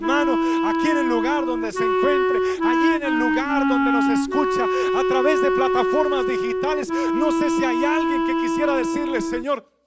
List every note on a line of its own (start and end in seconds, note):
0.00 1.72 E4
1.72 2.56 F#4
2.56 2.99 E4
3.00 3.42 D#4
3.44 4.27 C#4
4.27 6.85 F#4
6.86 9.43 E4